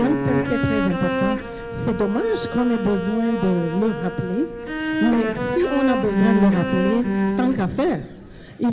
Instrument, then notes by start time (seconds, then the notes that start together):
cello
0.00 C#3
0.45 C#4
0.91 C4
1.40 A#3
4.67 D#4
5.15 A3
5.36 B3
5.62 C4
6.05 G3
6.54 C4
7.03 G3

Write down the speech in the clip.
un thème qui est très important. C'est dommage qu'on ait besoin de le rappeler. Mais si on a besoin de le rappeler, tant qu'à faire, il